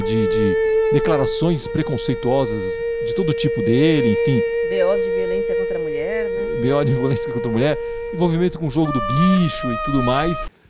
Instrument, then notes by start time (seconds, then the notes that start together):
viola
0.00 A4
1.63 A#4
8.85 D5
9.37 D#5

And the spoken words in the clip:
de, de declarações preconceituosas de todo tipo dele, enfim. BOs de violência contra a mulher, né? BO de violência contra a mulher, envolvimento com o jogo do bicho e tudo mais.